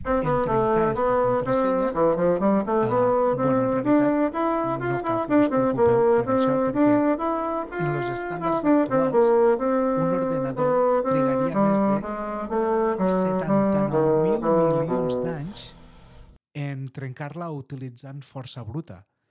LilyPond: \new Staff \with { instrumentName = "bassoon" } { \time 4/4 \tempo 4 = 125 c'8 b8 a4 b4 c'4 | e8 f8 g8 a8 b4 c'4 | d'4 e'4 f'8 e'8 d'8 c'8 | ais4 c'4 d'4 e'4 |
f'4. e'8 d'8 c'8 ais4 | c'2 b4 c'4 | g4 gis4 a4 fis4 | g4 dis4 e4 b,4 | }